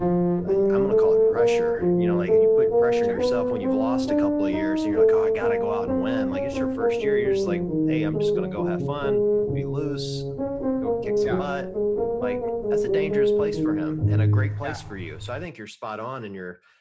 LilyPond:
\new Staff \with { instrumentName = "tuba" } { \time 4/4 \tempo 4 = 133 f4 g4 a4 ais4 | f4 a4 ais4 b4 | c'4 d'4 dis'4 a4 | ais4 c'4 cis'8 c'8 ais8 gis8 |
g8 f8 dis4 gis8 fis8 f8 cis8 | gis4 cis2 cis'8 c'8 | ais8 gis8 fis4 gis8 ais8 b8 ais8 | gis8 g8 gis4 dis4 gis,4 | }